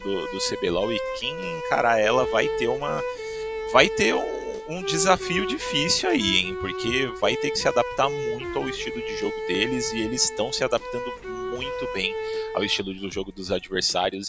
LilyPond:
\new Staff \with { instrumentName = "violin" } { \time 4/4 \tempo 4 = 150 b'2 c''4 b'4~ | b'4 a'2 b'4 | a'1 | g'4 fis'4 b'4 a'8 e'8 |
fis'2 a'4 b'4 | a'4 f'8 g'8 a'2~ | a'2. b'4 | fis'4 b'4 a'2 | }